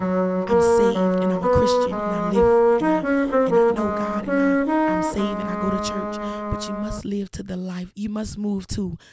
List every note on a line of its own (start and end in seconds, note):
0.00 0.47 F#3
0.47 0.93 A#3
0.93 1.40 F#3
1.41 1.88 B3
1.90 2.33 G#3
2.33 2.80 A#3
2.80 3.02 D#4
3.02 3.26 C#4
3.31 3.50 C4
3.50 3.73 A#3
3.75 4.22 G#3
4.26 4.66 C#4
4.66 5.13 D#4
5.17 7.01 G#3